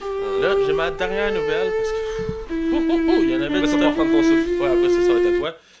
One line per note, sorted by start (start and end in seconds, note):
0.00 0.98 G4
0.98 2.47 A4
2.49 3.48 E4
3.48 3.95 D4
3.95 4.45 E4
4.45 5.44 F4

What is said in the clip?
Euh, Là, j'ai ma dernière nouvelle parce que. Il y en avait après ça, pour prendre ton souffle. Ouais, après ça, ça va être à toi.